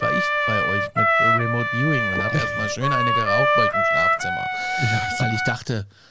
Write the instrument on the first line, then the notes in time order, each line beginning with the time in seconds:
trumpet
0.00 D5
0.95 E5
1.38 D5
2.80 C#5
3.25 D5
3.72 E5
4.19 F#5